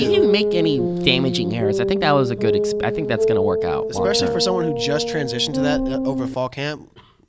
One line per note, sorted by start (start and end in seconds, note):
0.00 0.77 G#3
0.77 1.56 F3
1.58 2.37 G3
2.37 3.15 G#3
3.15 3.94 A3
3.95 5.52 A#3
5.52 6.31 C4